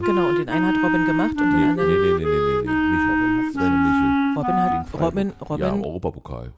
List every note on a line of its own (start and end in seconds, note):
0.00 0.44 F4
0.48 1.34 D#4
1.34 1.76 D4
1.76 2.19 G4
2.21 2.63 G#4
2.63 3.51 D#4
3.53 4.39 C#4
4.39 4.83 B3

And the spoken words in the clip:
Genau, und den einen hat Robin gemacht und den Nee, anderen nee, nee, nee, nee, nee, nee, Michel. Robin hat Sven jetzt- Michel. Robin hat Gegen Freiburg. Robin, Ja, Robin, Europapokal.